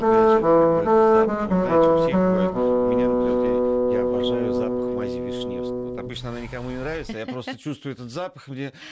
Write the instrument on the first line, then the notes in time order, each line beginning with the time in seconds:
bassoon
0.00 A3
0.40 E3
0.84 A3
1.26 G#3
1.49 F#3
1.67 E3
2.11 F#3
2.52 B2